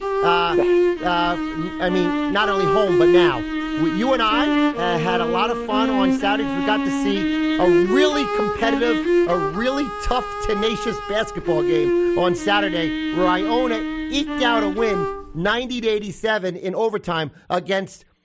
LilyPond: \new Staff \with { instrumentName = "viola" } { \time 4/4 \tempo 4 = 126 g'4 f'4 dis'2 | d'4 g'4 f'4 dis'4~ | dis'4 d'4 ais2 | c'4 cis'2 dis'4 |
f'8 fis'8 gis'4 cis'8 dis'8 f'8 g'8 | gis'1 | f'2 dis'2~ | dis'2 d'4 g'4 | }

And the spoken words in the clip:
Uh, Yes. uh, I mean, not only home, but now you and I uh, had a lot of fun on Saturday because we got to see a really competitive, a really tough, tenacious basketball game on Saturday, where Iona eked out a win, ninety to eighty-seven in overtime against